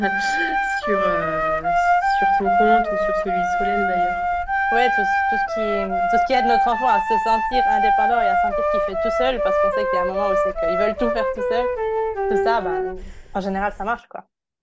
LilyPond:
\new Staff \with { instrumentName = "flute" } { \time 4/4 \tempo 4 = 148 g''2 d''4 dis''4 | f''4 g''4 f''4 dis''4 | f''2. g''4~ | g''4. e''4 f''4 g''8~ |
g''8 a''2 g''4. | f''4 d''4 e''4 d''4 | c''4 d''4 e''4 d''8 c''8 | b'4 a'4 g'4 fis'4 | }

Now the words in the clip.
sur, sur ton compte ou sur celui de Solène d'ailleurs. Ouais, tout, tout, ce qui, tout ce qui aide notre enfant à se sentir indépendant et à sentir qu'il fait tout seul, parce qu'on sait qu'il y a un moment où c'est qu'ils veulent tout faire tout seul. Tout ça, ben, en général, ça marche, quoi.